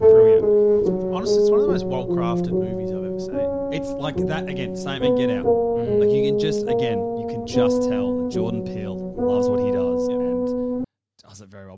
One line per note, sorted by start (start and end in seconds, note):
0.00 0.41 A3
0.41 0.82 G#3
0.84 1.25 F#3
1.25 1.66 G#3
1.67 2.08 F#3
2.08 2.49 F3
2.51 3.31 F#3
3.31 4.15 C#4
4.16 4.99 F#3
5.00 5.42 B3
5.44 5.85 A#3
5.85 6.66 G#3
6.66 7.50 A#3
7.53 8.32 B3
8.32 9.16 F#3
9.17 10.84 B3